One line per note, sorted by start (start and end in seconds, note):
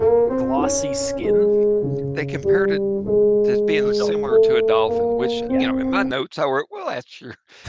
0.00 0.29 A#3
0.29 0.60 C4
0.60 1.22 C#4
1.23 1.82 G#3
1.82 2.43 C#3
2.43 3.04 G3
3.06 4.28 G#3
4.28 4.88 A3
4.88 5.49 A#3
5.49 6.10 C4